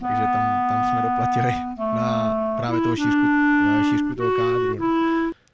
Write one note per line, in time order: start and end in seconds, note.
0.00 1.76 B3
1.76 2.65 A3
2.67 2.96 E4
2.96 4.15 D4
4.16 4.75 F#4
4.76 5.32 E4